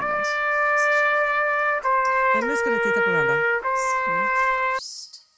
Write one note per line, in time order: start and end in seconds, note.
0.00 1.80 D5
1.83 2.41 C5
2.41 3.61 A#4
3.63 4.79 C5